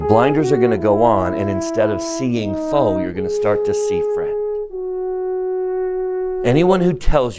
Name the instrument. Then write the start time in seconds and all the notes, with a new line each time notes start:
horn
0.00 G#4
0.38 F#4
0.76 E4
2.34 D#4
3.14 G#4
4.70 F#4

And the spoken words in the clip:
blinders are going to go on, and instead of seeing foe, you're going to start to see friend. Anyone who tells